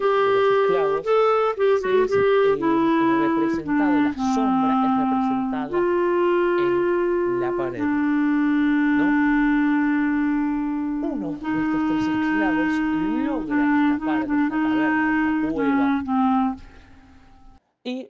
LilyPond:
\new Staff \with { instrumentName = "clarinet" } { \time 4/4 \tempo 4 = 116 g'2 a'4 g'8 fis'8 | g'4 e'2 d'4 | c'2. f'4~ | f'2. d'4~ |
d'1~ | d'2 dis'2~ | dis'2 d'4 dis'8 d'8 | dis'2 cis'4 c'4 | }